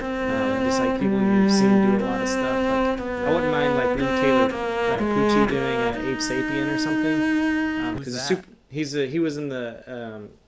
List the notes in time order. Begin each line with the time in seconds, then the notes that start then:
0.00 C4
0.99 G3
2.00 C4
2.98 B3
4.00 C4
4.50 A#3
4.98 G#3
5.50 A#3
5.93 D#4